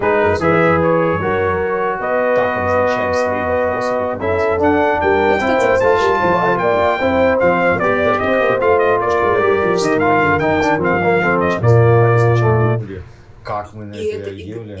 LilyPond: <<
  \new Staff \with { instrumentName = "trumpet" } { \time 4/4 \tempo 4 = 150 b'4 e''4 cis''2~ | cis''4 dis''2.~ | dis''2~ dis''8 e''4 fis''8~ | fis''8 g''2 a''4.~ |
a''8 g''2 f''4 d''8~ | d''8 dis''4 f''8 dis''8 d''4.~ | d''8 dis''8 f''4 g''4 f''4~ | f''8 dis''8 d''2. | }
  \new Staff \with { instrumentName = "horn" } { \time 4/4 gis'8 ais'8 b'2 ais'4~ | ais'4 b'2.~ | b'2~ b'8 a'4.~ | a'8 ais'4 c''4. ais'8 c''8 |
a'8 d''4 c''2 d''8~ | d''8 c''2 ais'4.~ | ais'1 | a'4 f'2. | }
  \new Staff \with { instrumentName = "trombone" } { \time 4/4 dis'4 gis'2 fis'4~ | fis'1~ | fis'2~ fis'8 e'4 d'8~ | d'4. e'4 f'4.~ |
f'4. e'4 c'4 g'8~ | g'4. f'2 g'8~ | g'4 f'4 dis'8 d'8 c'8 ais8 | c'4 ais2 a4 | }
  \new Staff \with { instrumentName = "tuba" } { \time 4/4 gis4 e2 fis4~ | fis4 b2.~ | b2~ b8 cis'4 d'8~ | d'8 g4 c'8 ais8 a8 g8 f8~ |
f8 ais4 c'4 f4 b8~ | b8 c'8 ais8 a4 ais8 gis8 g8 | f8 dis4 d8 dis4 f4~ | f4 ais,2. | }
>>